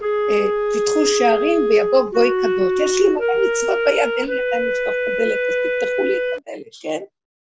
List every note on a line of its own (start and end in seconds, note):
0.00 2.12 G#4
2.12 3.18 F#4
3.18 4.25 A#4
4.27 6.38 B4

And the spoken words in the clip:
אה, פיתחו שערים ויבוא גוי קדוש. יש לי מלא מצוות ביד, אין לי ידיים לפתוח את הדלת, אז תפתחו לי את הדלת, כן?